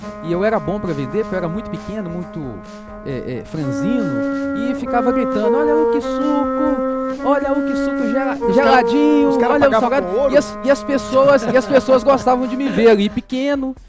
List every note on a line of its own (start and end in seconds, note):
0.01 3.59 G#3
3.59 4.79 C#4
4.84 5.41 C4
5.41 6.00 A#3
6.00 7.17 C4
7.17 8.37 C#4
8.40 9.60 A#3
9.62 13.18 G#3